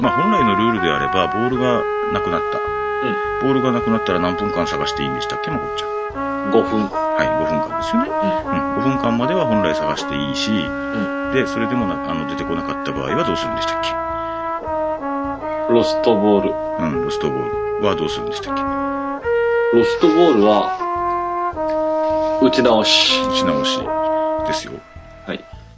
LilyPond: \new Staff \with { instrumentName = "trombone" } { \time 4/4 \tempo 4 = 78 f'4 fis'4 gis'2~ | gis'1 | cis'4 dis'4 e'8 dis'8 cis'4 | dis'4 cis'2.~ |
cis'4 e'2 dis'8 cis'8 | dis'2 gis'2 | cis'4 ais'4 gis'8 fis'8 f'4 | dis'2 c'4 dis'4 | }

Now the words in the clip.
まあ本来のルールであれば、ボールがなくなった。うん。ボールがなくなったら何分間探していいんでしたっけ、まこっちゃん。5分。はい、5分間ですよね。うん。うん、5分間までは本来探していいし、うん。で、それでもなあの出てこなかった場合はどうするんでしたっけ？ロストボール。うん、ロストボールはどうするんでしたっけ？ロストボールは、打ち直し。打ち直しですよ。はい。